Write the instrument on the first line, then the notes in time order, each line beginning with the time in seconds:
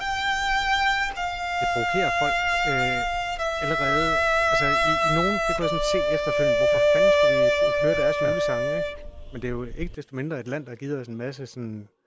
violin
0.00 G5
1.16 F5
3.38 E5
5.61 D5